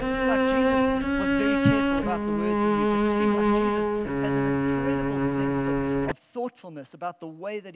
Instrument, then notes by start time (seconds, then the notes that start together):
cello
0.00 C4
1.01 C#4
2.02 G#3
4.05 C#3